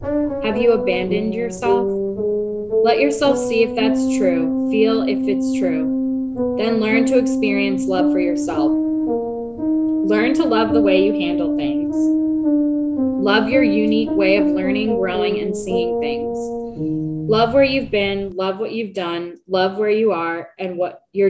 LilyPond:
\new Staff \with { instrumentName = "tuba" } { \time 4/4 \tempo 4 = 111 d'8 cis'8 b4 fis4 g4 | gis4 a4 b4 c'4~ | c'2.~ c'8. b16~ | b8. c'2 d'4 dis'16~ |
dis'8. ais4 dis'2 d'16~ | d'2 dis'4 d'4 | c'4 d'4 dis'8 d'8 c'8 ais8 | gis4 ais2 dis4 | }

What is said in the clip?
Have you abandoned yourself? Let yourself see if that's true, feel if it's true. Then learn to experience love for yourself. Learn to love the way you handle things. Love your unique way of learning, growing, and seeing things. Love where you've been, love what you've done, love where you are and what you're